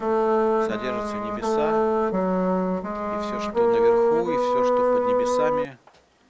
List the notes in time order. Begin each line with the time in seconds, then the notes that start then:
0.00 A3
0.69 G#3
1.41 A3
2.11 F#3
2.82 G#3
3.53 A#3
4.24 B3